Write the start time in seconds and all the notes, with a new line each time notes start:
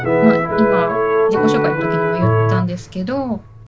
0.00 E3 B3 G#4 E5
0.43 G#3 E4 B4
0.50 B4
0.87 A3 A4 C#5
1.33 D3 F#4 B4
1.74 E3 E4 G#4
2.20 A2 A4 C#5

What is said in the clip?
まあ、今自己紹介の時にも言ったんですけど、